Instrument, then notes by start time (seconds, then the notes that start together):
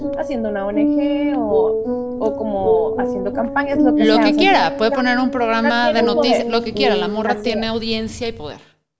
tuba
0.00 C#4
0.72 D4
1.49 A3
1.84 B3
2.21 C#4
2.63 A3
2.96 B3
3.32 C#4
3.74 D4
4.46 C#4
5.95 A#3
6.73 G#3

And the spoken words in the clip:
haciendo una ONG o, o como haciendo campañas, lo que Lo sea. que quiera, puede poner un programa de noticias, lo que quiera, la morra Así tiene es. audiencia y poder.